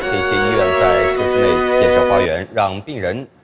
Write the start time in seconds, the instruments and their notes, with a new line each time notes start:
0.00 cello A#3, viola F#4, violin C#5 F#5
0.60 violin E5
1.15 cello B3, violin B4 D#5